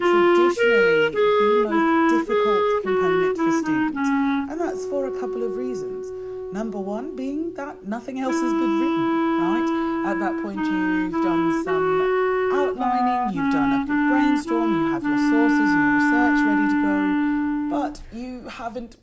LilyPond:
\new Staff \with { instrumentName = "clarinet" } { \time 4/4 \tempo 4 = 107 f'4 ais'4 gis'4 e'4 | gis'4 fis'4 e'8 dis'8 cis'4 | fis'1~ | fis'2~ fis'8. e'4~ e'16~ |
e'2~ e'8. dis'4 e'16~ | e'8. fis'2 b4 cis'16~ | cis'8. d'4 e'4 d'4~ d'16~ | d'1 | }